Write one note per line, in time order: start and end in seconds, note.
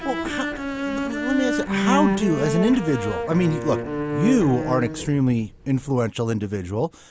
0.00 0.28 E4
0.28 0.56 D4
0.56 1.11 C#4
1.11 1.66 D4
1.67 2.19 G3
2.19 2.74 A3
2.75 3.30 A#3
3.30 3.85 A#2
3.85 4.40 D3
4.44 4.99 D#3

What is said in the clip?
Well, how, let me ask you, how do, as an individual, I mean, look, you are an extremely influential individual.